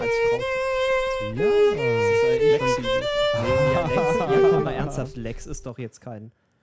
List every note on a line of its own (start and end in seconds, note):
0.00 0.39 A#4
0.39 1.33 C5
1.37 1.77 G#4
1.77 2.39 A#4
2.39 2.59 A4
2.59 2.80 B4
2.83 3.01 C5
3.01 3.43 D5
3.43 3.84 C5
3.86 4.27 B4
4.27 4.68 G4